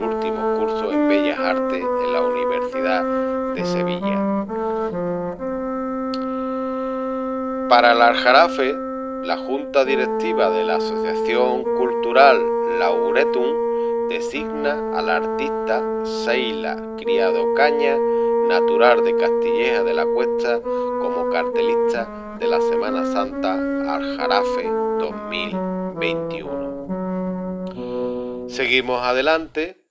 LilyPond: \new Staff \with { instrumentName = "bassoon" } { \time 4/4 \tempo 4 = 67 a4 d'8 c'8 b4 c'4 | f8 g8 a8 f8 c'2~ | c'2. a4~ | a4 ais2. |
a2. ais4~ | ais2. b4 | ais8 gis8 ais8 c'8 cis'4 b8 a8 | gis8 fis8 e8 cis8 fis4 b,4 | }